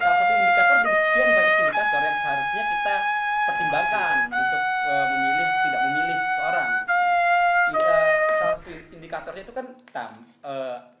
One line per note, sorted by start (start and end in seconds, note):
0.00 0.84 F5
0.84 1.70 D#5
1.72 4.29 G#5
4.31 6.87 F#5
6.87 7.73 F5
7.73 8.58 D#5